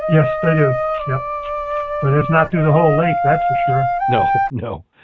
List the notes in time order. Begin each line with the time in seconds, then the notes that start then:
0.00 D#5
0.99 D5
2.52 D#5
3.00 F5
3.99 G5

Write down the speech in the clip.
Yes, they do. Yep. But it's not through the whole lake, that's for sure. No, no.